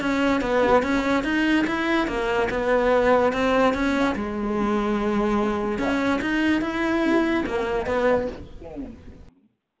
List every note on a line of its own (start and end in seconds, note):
0.00 0.41 C#4
0.41 0.82 B3
0.82 1.24 C#4
1.24 1.65 D#4
1.67 2.07 E4
2.07 2.48 A#3
2.50 3.32 B3
3.32 3.73 C4
3.73 4.15 C#4
4.15 5.78 G#3
5.78 6.20 C#4
6.21 6.61 D#4
6.61 7.44 E4
7.46 7.86 A#3
7.86 8.27 B3